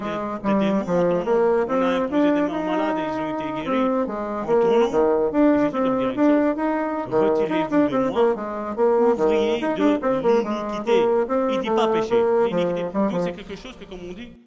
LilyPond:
\new Staff \with { instrumentName = "bassoon" } { \time 4/4 \tempo 4 = 144 gis4 g4 f4 ais4 | c'4 d'4 dis'2~ | dis'8. c'4 gis4 ais4 dis16~ | dis8. d'4 c'4 d'4 dis'16~ |
dis'4 dis4 dis'8 d'8 c'8 ais8 | gis4 ais4 dis4 dis'8 d'8 | c'8 ais8 gis4 ais4 c'4 | a4 ais4 f4 g8 f8 | }